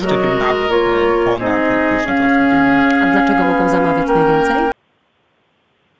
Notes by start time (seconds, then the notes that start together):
0.00 F#3 F#4 A#4 D#5
0.35 G#3
0.68 A#3 F4 C#5
1.38 C4 D#4 G#4 D#5
2.03 C#4 F5
3.39 B3
4.06 A#3 A#4 G5